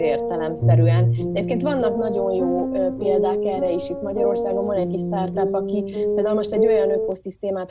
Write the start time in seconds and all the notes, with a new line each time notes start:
0.00 A#3
0.60 A#2
1.17 F3
1.80 A#3
2.38 C4
2.99 G#3
3.56 C#4
4.16 A#3
4.75 F3
5.34 G3
5.92 G#3
6.54 A3